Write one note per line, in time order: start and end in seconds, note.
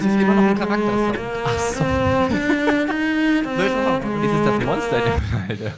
0.00 0.56 G3
0.56 1.13 G#3
1.16 1.74 A#3
1.74 2.31 C4
2.31 2.87 D4
2.87 3.44 D#4
3.44 4.02 C4
4.03 4.60 G#3
4.64 5.19 A#3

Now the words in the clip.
es ist immer noch ein Charaktersound. Ach so. Soll ich es nochmal machen? Ist es das Monster in der Müllhalde?